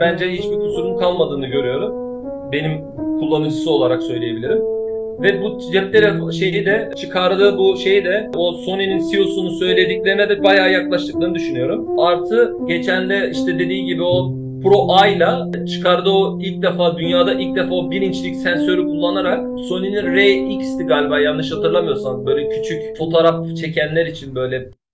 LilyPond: \new Staff \with { instrumentName = "tuba" } { \time 4/4 \tempo 4 = 81 fis8 gis8 ais8 fis8 b4 cis'4 | dis'4 e'4 a4 b4 | e4 cis'4 b2 | e'4 a4 d'4 e'4 |
f'4 b4 c'4 c4 | f2. c'4~ | c'4 d'4 b4 c'4~ | c'4 gis4 a4 e4 | }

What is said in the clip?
bence hiçbir kusurun kalmadığını görüyorum. Benim kullanıcısı olarak söyleyebilirim. Ve bu cep telefonu şeyi de çıkardığı bu şeyi de o Sony'nin CEO'sunun söylediklerine de bayağı yaklaştıklarını düşünüyorum. Artı geçen de işte dediği gibi o Pro A'yla çıkardığı o ilk defa dünyada ilk defa o 1 inçlik sensörü kullanarak Sony'nin RX'ti galiba yanlış hatırlamıyorsam böyle küçük fotoğraf çekenler için böyle